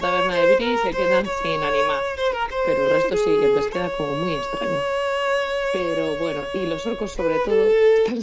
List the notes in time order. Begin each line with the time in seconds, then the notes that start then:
0.00 C#5
0.31 C5
0.60 A#4
0.92 C5
1.24 C#5
2.17 C5
2.32 A#4
2.50 C5
3.11 G#4
3.71 C#5
7.18 B4
7.49 A4